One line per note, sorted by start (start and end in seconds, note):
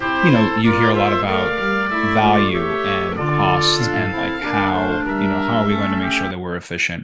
0.00 0.63 C4
0.00 0.62 E4
0.00 0.31 G4
0.00 0.59 C5
0.33 0.64 A4
0.63 1.25 A#3
0.63 1.26 F4
0.63 0.92 A#4
0.63 0.94 D5
0.92 1.24 C5
0.92 1.26 E5
1.25 1.57 A3
1.25 1.89 A#4
1.25 2.52 D5
1.25 1.89 F5
1.58 1.90 G3
1.89 3.16 A3
1.89 2.19 E4
1.89 2.20 E5
2.19 2.50 F4
2.19 2.52 D5
2.50 3.14 G4
2.50 3.15 C#5
2.50 3.16 E5
3.16 3.78 D3
3.16 4.09 F4
3.16 4.43 A4
3.16 3.79 D5
3.78 4.09 D4
3.78 5.05 F5
4.09 4.41 C4
4.09 4.39 E4
4.39 4.73 A#3
4.39 5.66 D4
4.39 4.72 D5
4.72 5.04 A3
4.72 5.04 C5
5.05 5.69 G3
5.05 5.68 A#4
5.05 6.31 E5
5.69 6.31 A3
5.69 6.31 C#4
5.69 6.01 A4
6.01 6.31 G4